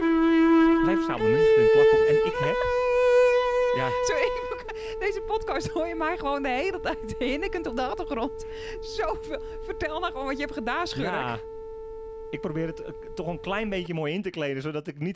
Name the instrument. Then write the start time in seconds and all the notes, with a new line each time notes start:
violin
0.00 E4
1.17 A4
2.32 B4
4.63 A4